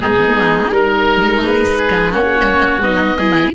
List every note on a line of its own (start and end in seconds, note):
0.00 0.70 G#3
0.00 0.71 B3
0.00 0.71 D#4
0.00 0.69 G#4
0.70 1.41 G3
0.70 2.09 D#4
0.70 1.41 A#4
0.70 1.77 A#4
1.42 2.12 G#3
1.42 2.13 B4
1.77 2.12 G#4
2.09 2.81 A#3
2.09 2.80 C#4
2.09 3.17 F#4
2.09 2.82 C#5
2.81 3.50 B3
2.81 3.18 D#4
2.81 3.50 D#5
3.17 3.50 E4
3.17 3.50 G#4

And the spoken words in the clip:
orang tua diwariskan dan terulang kembali